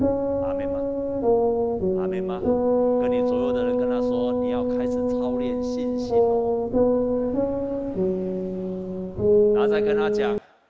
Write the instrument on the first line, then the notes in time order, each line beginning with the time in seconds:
tuba
0.00 C#4
1.22 A#3
1.80 F#3
2.44 B3
6.09 A#3
6.73 B3
7.34 C#4
7.95 F#3
9.17 G#3